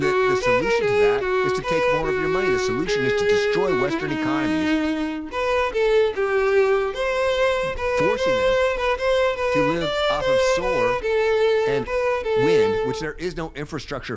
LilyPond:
\new Staff \with { instrumentName = "violin" } { \time 4/4 \tempo 4 = 147 fis'4 b'8 ais'8 gis'4 fis'4 | b'4 fis'2 gis'4~ | gis'4 fis'8 e'16 fis'16 dis'2~ | dis'4 b'4 a'4 g'4~ |
g'4 c''2 b'4 | c''4. b'8 c''4 b'4 | d''4 c''4 b'4 a'4~ | a'4 b'4 a'2 | }